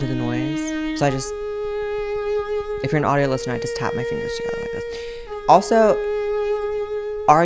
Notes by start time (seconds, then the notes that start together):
0.00 D#4
1.06 G#4
3.19 A#4
5.26 G#4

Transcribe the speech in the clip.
to the noise? So I just, if you're an audio listener, I just tap my fingers together like this. Also, are